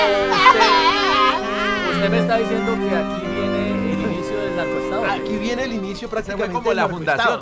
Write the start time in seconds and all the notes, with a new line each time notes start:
0.00 B3 D4 G4 G5
0.91 C4 D#5
1.39 G#3 C4
1.83 F3 G#4 D5
2.32 G3 G4 D#5
2.55 F5
2.79 D#5
3.21 G2 B3 F4 D5
3.65 D#4 C5
4.14 C3 G3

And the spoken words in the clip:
usted, usted me está diciendo que aquí viene el inicio del narcoestado. ¿o qué? Aquí viene el inicio prácticamente como del la fundación.